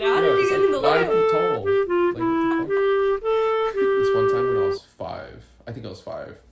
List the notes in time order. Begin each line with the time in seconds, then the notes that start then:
0.00 G4
0.80 A4
0.91 A#4
1.06 A4
1.63 G4
1.86 F4
2.16 E4
2.66 G4
3.21 A4
3.73 G4